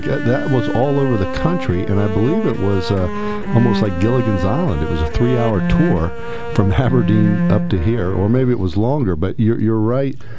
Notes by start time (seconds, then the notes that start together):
0.00 D4
0.83 C4
1.70 A3
2.54 A#3
2.98 G#3
3.45 G3
3.86 C4
4.68 A#3
5.11 A3
5.54 F3
5.97 A#3
6.85 F3
7.69 A#2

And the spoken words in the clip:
That was all over the country, and I believe it was uh, almost like Gilligan's Island. It was a three-hour tour from Aberdeen up to here, or maybe it was longer. But you're you're right.